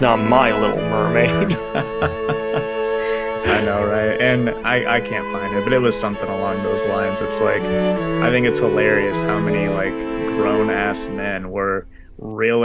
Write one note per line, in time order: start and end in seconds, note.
0.00 0.74 G#3
0.00 0.76 B3
0.00 0.76 B4
0.00 0.76 E5
0.74 1.48 E3
0.74 7.61 E4
0.74 1.49 G#4
0.74 1.47 D5
1.47 4.65 A3
1.47 4.61 A4
1.47 4.62 C#5
4.61 6.09 B4
4.61 6.13 B4
4.67 6.14 G#3
6.11 7.25 A3
6.11 9.07 A4
6.11 7.60 C#5
7.26 7.59 G#3
7.59 7.96 F#3
7.59 7.95 D4
7.59 7.97 D5
7.95 8.35 E3
7.95 8.32 E4
7.95 8.33 C#5
8.33 9.09 D3
8.33 9.07 F#4
8.33 9.82 B4
9.09 9.83 E3
9.09 9.45 E4
9.09 9.82 G#4
9.45 9.82 D4
9.82 11.31 A3
9.82 11.31 C4
9.82 11.30 E4
9.82 11.31 A4